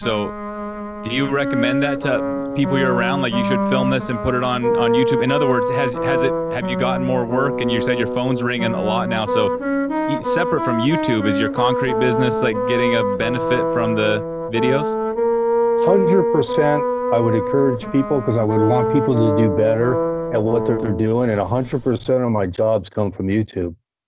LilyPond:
\new Staff \with { instrumentName = "bassoon" } { \time 4/4 \tempo 4 = 91 gis2 cis'4 cis4 | fis4 g4 gis4 ais4 | b4 e4 fis4 b,4~ | b,4 fis4 b8 cis'8 dis'8 b8 |
e'8 dis'8 cis'8 b8 a4 b4 | e2 a4 ais4~ | ais4 b2 gis4 | a4 d4 e4 a,4 | }